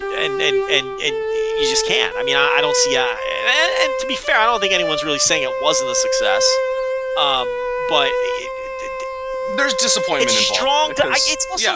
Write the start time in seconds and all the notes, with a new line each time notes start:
0.00 G4
1.06 A4
2.11 B4
3.15 C5
4.23 D5
5.28 C5
7.37 B4
8.41 C5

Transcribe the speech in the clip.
and and and and you just can't. I mean, I, I don't see. Uh, and, and to be fair, I don't think anyone's really saying it wasn't a success. Um, but it, it, There's disappointment it's involved. strong with to. it, it's also yeah.